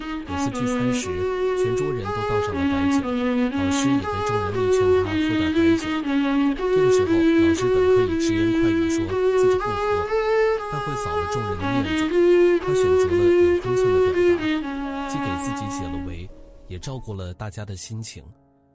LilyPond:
\new Staff \with { instrumentName = "viola" } { \time 4/4 \tempo 4 = 119 dis'8 cis'8 b4 fis'2 | gis'4 cis'4 b4 cis'4 | gis'4 fis'4 dis'4 e'8 dis'8 | cis'4 fis'4 e'4 fis'4 |
e'2 fis'4 gis'4 | a'4 gis'2 cis'8 dis'8 | f'4 fis'4 f'4 fis'4 | f'8 dis'8 cis'2. | }